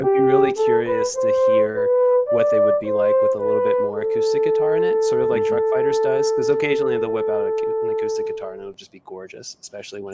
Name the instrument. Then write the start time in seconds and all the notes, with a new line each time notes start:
horn
0.02 G4
0.56 A4
0.85 B4
1.14 C5
1.73 B4
2.26 D5
2.83 C5
3.38 B4
3.92 A4